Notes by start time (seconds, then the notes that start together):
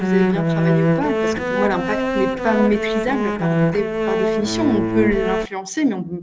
0.00 F#3
0.34 E3
1.02 A3
1.37 B3
1.71 C4
2.37 B3
2.73 A3
3.09 G#3
3.39 E3
3.76 A3
4.43 A2
5.12 A3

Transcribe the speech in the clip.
vous avez bien travaillé ou pas, parce que pour moi, l'impact n'est pas maîtrisable par, par définition. On peut l'influencer, mais on